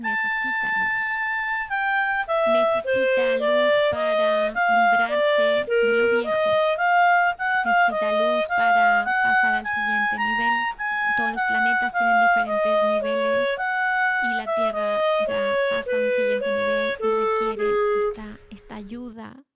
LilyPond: \new Staff \with { instrumentName = "clarinet" } { \time 4/4 \tempo 4 = 106 a''2. g''4 | e''4 c''4 d''4 dis''4 | f''4 d''4 ais'4 dis''4 | f''4 fis''8 f''8 dis''4 f''4 |
fis''4 gis''4 ais''4 gis''4 | fis''4 f''4 dis''4 cis''4 | fis''4. e''8 dis''4 cis''4 | b'4 cis''4 a'4 gis'4 | }